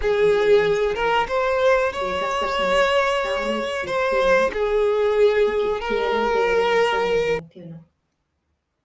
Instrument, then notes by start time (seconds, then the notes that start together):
violin
0.01 G#4
0.94 A#4
1.28 C5
1.92 C#5
3.86 C5
4.53 G#4
5.80 A#4